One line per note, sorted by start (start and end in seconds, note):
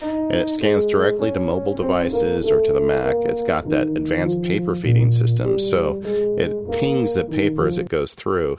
0.01 0.60 D#4
0.60 1.19 G#3
1.19 1.80 C#4
1.80 2.10 C4
2.12 2.42 A#3
2.44 3.02 A3
3.02 3.63 A#3
3.65 4.23 D#3
4.23 4.84 F3
4.84 5.43 A#2
5.43 6.03 G3
6.03 6.64 G#3
6.68 7.28 A#3
7.28 7.58 D#3
7.58 7.87 F3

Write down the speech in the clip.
And it scans directly to mobile devices or to the Mac. It's got that advanced paper feeding system, so it pings the paper as it goes through.